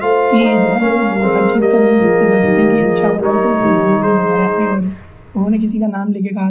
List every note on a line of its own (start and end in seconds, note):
0.00 0.79 A3
0.00 0.40 F4
0.00 0.80 C5
0.00 1.60 F5
0.43 0.79 D#4
0.79 1.19 A#3
0.79 1.19 C#4
0.79 2.01 A#4
1.21 1.59 G#3
1.21 1.58 C4
1.58 1.99 G3
1.58 3.18 A#3
1.58 3.21 D#5
2.01 2.41 F3
2.01 2.39 G#4
2.39 2.79 D#3
2.39 2.79 G4
2.79 3.19 F3
2.79 3.18 G#4
3.18 3.59 G3
3.18 4.79 D#4
3.18 3.58 A#4
3.18 4.02 C#5
3.60 4.00 D#3
3.60 3.99 G4
3.99 4.81 G#3
3.99 4.79 G#4
3.99 4.82 C5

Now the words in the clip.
कि जो है लोग हर चीज़ का लिंक इससे कर देते हैं कि अच्छा हो रहा है तो वो गवर्नमेंट ने करवाया है और उन्होंने किसी का नाम लेके कहा